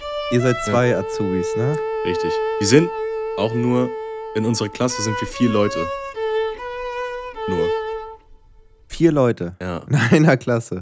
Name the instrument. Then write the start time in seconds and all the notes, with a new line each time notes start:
violin
0.00 D5
0.38 E5
0.80 A4
4.88 B4
5.32 C#5
6.14 A4
6.58 B4
7.33 A4